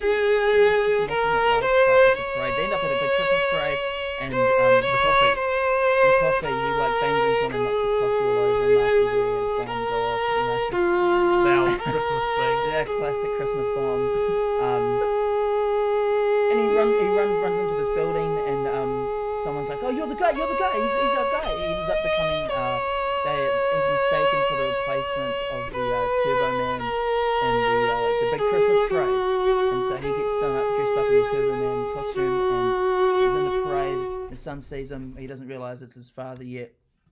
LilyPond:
\new Staff \with { instrumentName = "violin" } { \time 4/4 \tempo 4 = 56 gis'4 ais'8 c''8 cis''2 | c''8 cis''8 c''4 ais'4 gis'4~ | gis'4 ais'4 f'4 ais'4 | gis'1~ |
gis'2. cis''4 | dis''4 cis''2. | b'4 ais'4. gis'8 fis'4 | gis'2 fis'2 | }